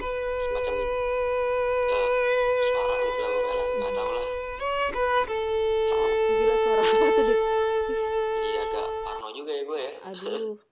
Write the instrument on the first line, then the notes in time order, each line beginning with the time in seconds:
violin
0.00 B4
4.59 C#5
4.94 B4
5.27 A4